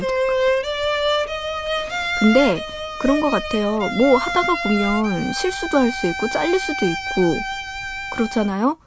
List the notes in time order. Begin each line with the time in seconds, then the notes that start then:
0.00 C5
0.63 D5
1.27 D#5
1.89 F5
2.55 D#5
3.80 F5
5.03 G5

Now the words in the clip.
해야 될까요? 근데 그런 것 같아요. 뭐 하다가 보면 실수도 할수 있고 잘릴 수도 있고 그렇잖아요.